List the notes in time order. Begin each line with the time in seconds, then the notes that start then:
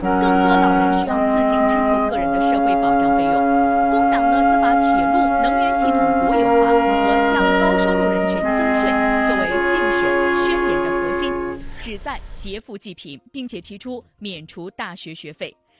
0.00 F#3 C#4 A#4 F#5
1.05 G#3 C4 G#4 D#5
2.09 C#3 C#4 F5
5.26 C#4
5.79 C4
6.30 A#3 A#4
6.85 G#3
7.37 F#3 D#5
8.41 G#3 C4 G#4
9.47 C#3 F4 C#5